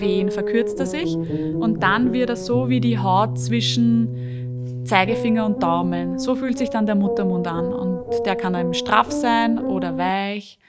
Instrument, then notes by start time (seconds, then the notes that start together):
tuba
0.00 G#3
0.77 F#3
1.00 E3
1.29 D#3
1.51 E3
1.77 C#3
2.03 F#3
2.52 B2
5.06 B3
5.56 C4
6.55 C#4
7.04 A#3
7.54 B3
8.07 A#3
8.55 B3
9.08 D4
9.59 C4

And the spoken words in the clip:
Wehen verkürzt er sich und dann wird er so wie die Haut zwischen Zeigefinger und Daumen. So fühlt sich dann der Muttermund an und der kann dann straff sein oder weich